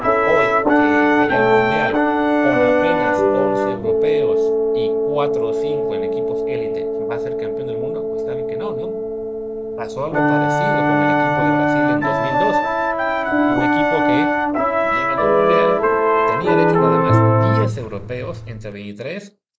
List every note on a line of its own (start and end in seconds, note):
0.00 0.63 C#4
0.00 0.63 E4
0.00 2.55 A4
0.00 0.65 E5
0.63 1.26 D4
0.63 1.29 D4
0.63 1.29 F#5
1.29 1.92 A3
1.29 1.91 C#4
1.29 1.92 G5
1.91 2.53 D4
1.91 3.79 D4
1.91 3.17 F#5
2.53 3.16 B3
2.53 3.81 B4
3.16 3.80 G3
3.16 10.12 E5
3.79 10.10 A3
3.79 10.10 C#4
3.79 15.18 A4
10.10 11.36 D3
10.10 12.01 D4
10.10 12.00 F#5
11.38 12.01 D4
12.00 13.27 C#4
12.00 12.32 E4
12.00 12.95 A5
12.32 12.62 D4
12.62 13.57 E4
12.97 13.24 G5
13.24 14.56 D4
13.24 14.51 F#5
13.59 14.54 D4
14.53 15.19 C#4
14.53 16.43 E4
14.53 15.16 E5
15.16 15.82 G#3
15.16 15.78 B4
15.16 15.79 D5
15.78 16.43 A3
15.78 16.41 A4
15.78 16.45 C5
16.41 17.06 E3
16.41 16.75 D4
16.41 17.04 G#4
16.41 16.73 B4
16.73 17.72 C4
16.73 17.68 A4
17.07 17.71 A2
17.07 17.71 E4